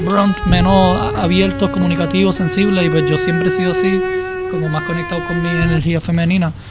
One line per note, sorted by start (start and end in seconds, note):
0.00 1.15 G#4
1.20 2.35 C#4
2.35 4.64 F#4
4.64 5.78 F4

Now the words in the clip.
brunt, menos abiertos, comunicativos, sensibles, y pues yo siempre he sido así, como más conectado con mi energía femenina.